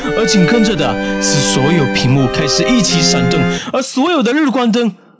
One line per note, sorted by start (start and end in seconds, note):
0.00 0.72 D4
0.00 2.16 D4
0.00 0.75 A4
0.00 0.71 F#5
0.75 2.17 G3
0.75 2.18 B4
0.75 2.15 G5
2.15 3.58 C4
2.15 2.87 C4
2.15 2.89 G4
2.15 2.87 D#5
2.87 3.58 F3
2.87 3.58 G#4
2.87 3.58 F5